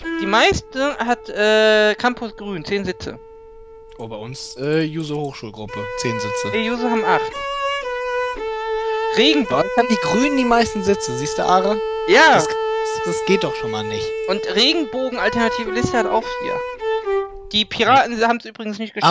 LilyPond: \new Staff \with { instrumentName = "violin" } { \time 4/4 \tempo 4 = 111 e'4 a'2.~ | a'1~ | a'2~ a'8 b'4.~ | b'8 a'4 cis''4 b'4 a'8~ |
a'4. b'2 a'8~ | a'1~ | a'1 | b'4 fis'4 b'4 a'8 g'8 | }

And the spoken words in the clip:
Die meiste hat äh, Campus Grün, zehn Sitze. Oh, bei uns äh, Juso Hochschulgruppe, zehn Sitze. Wir User haben acht. Bei Regenbogen. euch haben die Grünen die meisten Sitze. Siehst du, Ara? Ja, Das, das geht doch schon mal nicht. und Regenbogen Alternative Liste hat auch vier. Die Piraten haben es übrigens nicht geschafft.